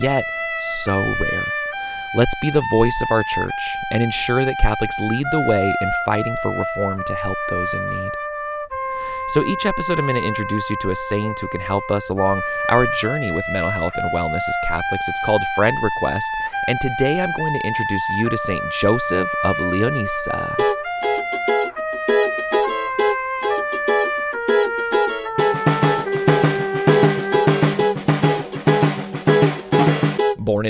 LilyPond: \new Staff \with { instrumentName = "trumpet" } { \time 4/4 \tempo 4 = 69 e''4 d''4 g''4 a''4 | g''2 f''4 e''4 | d''2 c''2~ | c''2 d''4 e''4 |
f''4 g''4 a''4 g''4 | a''4 d''2. | f''4 dis''4 c''4 d''4 | ais'4 a'4 g'2 | }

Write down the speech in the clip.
yet so rare. Let's be the voice of our church and ensure that Catholics lead the way in fighting for reform to help those in need. So, each episode, I'm going to introduce you to a saint who can help us along our journey with mental health and wellness as Catholics. It's called Friend Request. And today, I'm going to introduce you to Saint Joseph of Leonessa.